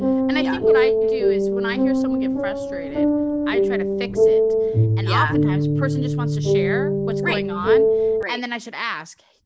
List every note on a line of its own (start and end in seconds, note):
0.00 0.59 C4
0.61 1.20 A3
1.20 1.76 G3
1.76 2.34 C4
2.34 2.93 C#4
2.94 3.52 D4
3.52 4.10 G3
4.15 4.74 A3
4.74 5.29 A2
5.29 6.44 D3
6.44 7.62 G3
7.64 8.23 A3